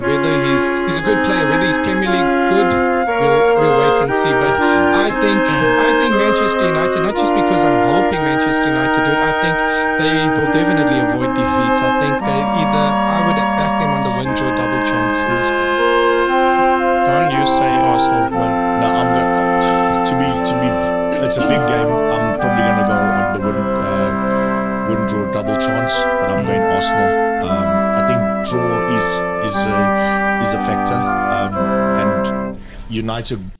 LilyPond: <<
  \new Staff \with { instrumentName = "flute" } { \time 4/4 \tempo 4 = 59 cis''4 gis''4 f''2 | g''4 gis''4 dis''4 f''4 | g''2. gis''4 | ais''2 gis''2 |
g''8 f''8 g''4 f''2 | d''2. c''4~ | c''4 e''4 f''4 e''4 | d''2. c''4 | }
  \new Staff \with { instrumentName = "oboe" } { \time 4/4 gis'2. cis''8 c''8 | ais'4 c''2 ais'4~ | ais'2. c''4 | cis''2 c''2~ |
c''4. ais'8 a'2~ | a'4 f'8 a'8 g'8 f'8 e'4~ | e'4 g'4 a'4 e'4 | a'4 g'4. f'8 e'4 | }
  \new Staff \with { instrumentName = "clarinet" } { \time 4/4 f'4 dis'4 f'4 ais'8 gis'8 | g'8 f'8 dis'4 gis'8 fis'8 f'4 | dis'1 | ais2 dis'4 f'4~ |
f'4 e'4 c'2~ | c'4 b8 a8 b4 g4~ | g4 c'2.~ | c'2 b4 g4 | }
  \new Staff \with { instrumentName = "bassoon" } { \time 4/4 cis'4 c'4 cis'8 c'8 ais4 | dis'8 d'8 c'8 ais8 c'4 d'4 | dis'2~ dis'16 d'8. c'4 | g2 gis4. ais8 |
c'4 c4 f2~ | f4 d4 g4 c4~ | c4 c'8 b8 a4 g4 | f4 g4 g,4 c4 | }
>>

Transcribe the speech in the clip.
Whether he's he's a good player, whether he's Premier League good, we'll we'll wait and see. But Yeah, I think I think Manchester United, not just because I'm hoping Manchester United do it, I think they will definitely avoid defeats. I think they either I would back them on the win draw double chance in this game. Don, you say Arsenal win. No, I'm going to be to be. It's a big game. I'm probably going to go on the win uh, win draw double chance, but I'm going Arsenal. Um, I think draw is is a is a factor, um, and United